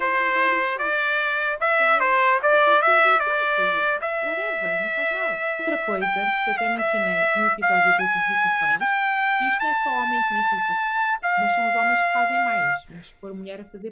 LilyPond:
\new Staff \with { instrumentName = "trumpet" } { \time 4/4 \tempo 4 = 150 c''2 d''2 | e''4 c''4 d''4 e''4 | d''2 e''2~ | e''2. g''4~ |
g''8 f''8 e''2 f''4 | gis''2 g''2 | a''1 | f''1 | }